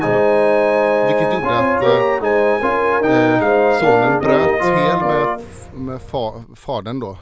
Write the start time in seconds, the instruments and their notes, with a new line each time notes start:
0.00 tuba G#3, trombone D#4, horn C5, trumpet G#5
1.42 tuba C#4, trombone F4, horn C#5
1.58 tuba C4
1.80 tuba A#3, trombone G4, trumpet A#5
2.20 tuba G#3, trombone D#4, horn C5, trumpet G#5
2.60 tuba C#4, trombone F4, horn A#4
3.00 tuba D#4, trombone D#4, trumpet G5
3.39 tuba G#3, horn C5, trumpet F5
3.79 tuba A#3, trombone D4, horn A#4
4.03 horn G#4
4.20 tuba C4, trombone D#4, horn G4, trumpet D#5
4.41 tuba A#3
4.59 tuba F3, trombone F4, horn C5
5.00 tuba A#3, horn A#4, trumpet D5